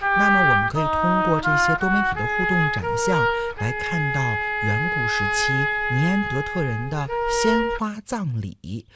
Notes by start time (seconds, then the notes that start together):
0.00 G4
0.74 D#4
1.42 F4
1.79 F#4
2.15 G#4
2.82 A#4
3.57 G#4
7.08 A#4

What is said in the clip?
那么我们可以通过这些多媒体的互动展项，来看到远古时期尼安德特人的鲜花葬礼。